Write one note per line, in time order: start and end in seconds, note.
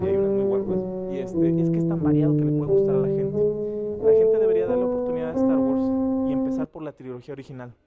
0.00 0.66 G3
0.68 1.33 F#3
1.33 2.00 E3
2.00 2.67 D3
2.67 3.32 G3
3.32 3.98 G#3
4.02 4.66 A3
4.66 5.33 B3
5.33 6.65 C4